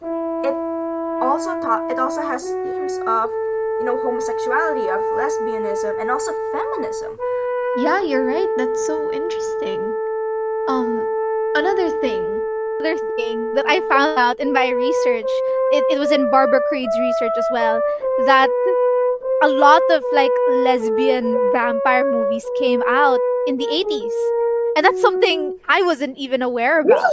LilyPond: \new Staff \with { instrumentName = "horn" } { \time 4/4 \tempo 4 = 75 e'2. fis'4 | a'1~ | a'4 b'4 a'2~ | a'1~ |
a'2 b'4 c''4 | d''4 e''4 d''8 c''8 b'4 | c''4 b'4 a'8 b'8 cis''4 | b'4. ais'16 gis'16 ais'4 fis'4 | }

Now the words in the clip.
it also taught it also has themes of you know homosexuality, of lesbianism, and also feminism. Yeah, you're right. That's so interesting. Um, another thing. Another thing that I found out in my research, it, it was in Barbara Creed's research as well, that a lot of like lesbian vampire movies came out in the 80s and that's something i wasn't even aware about.